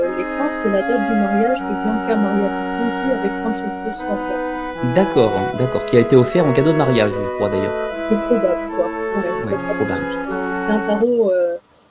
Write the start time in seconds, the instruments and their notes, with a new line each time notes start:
0.00 bassoon C4, clarinet D#4, oboe G#4, flute D#5
0.78 clarinet C#4, bassoon C#4, flute F5
1.57 bassoon F#3, oboe A#4, flute F#5
3.94 bassoon B3, clarinet D#4, oboe B4
4.74 bassoon E3, clarinet E4, flute G#5
5.12 clarinet F#4, flute F#5
5.51 bassoon G#3, clarinet G#4, flute E5
6.30 bassoon A#3, clarinet F#4, oboe C#5
7.08 bassoon B3, oboe B4, flute D#5
7.50 bassoon A3
7.90 bassoon G#3, clarinet E4, flute E5
8.68 bassoon A3, oboe A4, flute C#5
9.06 clarinet F#4
9.47 bassoon F3, clarinet C#4, oboe G#4
9.85 flute B4
10.28 bassoon F#3, oboe F#4, flute A4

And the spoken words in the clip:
l'écran, c'est la date du mariage de Bianca Maria Visconti avec Francesco Sforza. D'accord, d'accord. Qui a été offert en cadeau de mariage, je crois d'ailleurs. C'est probable, quoi. Ouais, probable. C'est un, tarot euh,